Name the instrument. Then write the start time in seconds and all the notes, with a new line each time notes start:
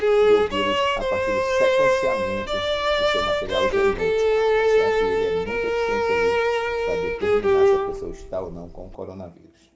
violin
0.00 G#4
0.50 C#5
1.00 C5
2.47 D5
3.49 C5
3.71 G4
3.98 A4
5.45 A#4
7.20 G#4
7.42 G4